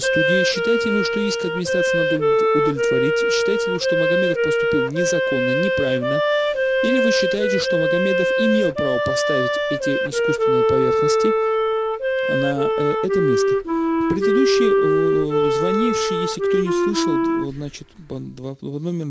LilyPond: \new Staff \with { instrumentName = "clarinet" } { \time 4/4 \tempo 4 = 110 c''4 ais'2 c''4 | a'4 ais'2 c''4 | ais'4 c''2 d''4 | c''4. b'8 c''2 |
d''2 c''8 ais'8 a'4~ | a'2 c''4 a'4 | g'4 e'4 g'2 | a'2 g'8 f'8 e'4 | }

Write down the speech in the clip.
студии. Считаете ли вы, что иск администрации надо удовлетворить? Считаете ли вы, что Магомедов поступил незаконно, неправильно? Или вы считаете, что Магомедов имел право поставить эти искусственные поверхности на э, это место? Предыдущий э, звонивший, если кто не слышал, значит, номер